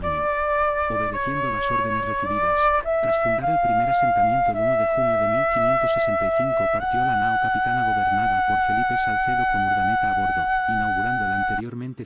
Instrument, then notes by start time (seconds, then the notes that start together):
flute
0.02 D5
1.13 C#5
2.25 D5
2.84 E5
3.41 F5
4.54 E5
6.79 F#5